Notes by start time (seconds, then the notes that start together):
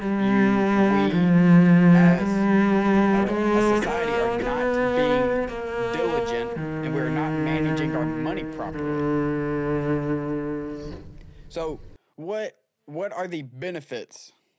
0.00 G3
1.13 F3
2.18 G3
3.27 G#3
3.84 A#3
4.42 B3
5.48 A#3
6.56 D#3
8.72 D3